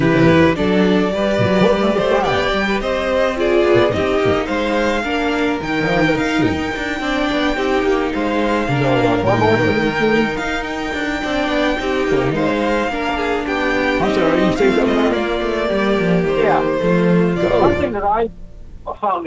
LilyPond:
<<
  \new Staff \with { instrumentName = "violin" } { \time 4/4 \tempo 4 = 107 b'4 d''2. | g''4 dis''4 d''4 dis''4 | f''2 g''4 f''8 g''8~ | g''2~ g''8 f''4.~ |
f''8 g''2 f''8 g''4~ | g''2 f''2 | g''4 dis''4 f''8 dis''8 d''4~ | d''4 c''2 d''4 | }
  \new Staff \with { instrumentName = "violin" } { \time 4/4 g'4 a'4 b'4. c''8 | d''8. b'16 c''4 gis'4 g'4 | c''4 ais'2.~ | ais'8 d''4 g'4 c''4 ais'8~ |
ais'1 | d''4 g'4 c''4 ais'8 gis'8 | g'2 f'2 | g'2 f'2 | }
  \new Staff \with { instrumentName = "viola" } { \time 4/4 e'4 d'4 g'2~ | g'2 f'4 dis'4~ | dis'4 d'4 dis'2~ | dis'8 d'4 dis'2 d'8~ |
d'8 dis'2.~ dis'8 | d'4 dis'2 d'4~ | d'4 dis'4 c'4 ais4~ | ais2 a4 f4 | }
  \new Staff \with { instrumentName = "cello" } { \time 4/4 e4 fis4 g8 fis8 g8 a8 | b8 g8 c'4. b8 c'8 ais8 | gis4 ais4 dis4 dis'4 | d'8 c'8 b8 c'8 ais8 gis4 ais8~ |
ais8 dis2 dis'4 d'8 | c'8 b8 c'8 ais8 gis4 ais4 | b4 c'4 a4 ais8 a8 | g8 f8 dis4 f4 ais,4 | }
>>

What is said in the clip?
you think about that. Your quote number five, I think, yeah. Uh, let's see. These are all about One going to more work. thing, Steve. Go ahead. I'm sorry, you say something, Larry? Yeah. Go. Something that I found